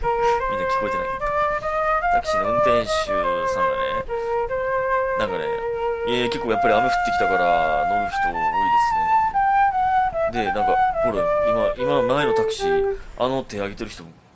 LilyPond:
\new Staff \with { instrumentName = "flute" } { \time 4/4 \tempo 4 = 148 ais'4 c''2 d''4 | dis''4 f''8 dis''8 d''4 dis''8 d''8 | c''2 ais'4 c''4~ | c''4 ais'2. |
f''1 | g''8 a''8 ais''4 a''4 g''4 | fis''4 e''8 fis''16 g''16 fis''4 e''8 d''8~ | d''4 b'4 a'4 g'4 | }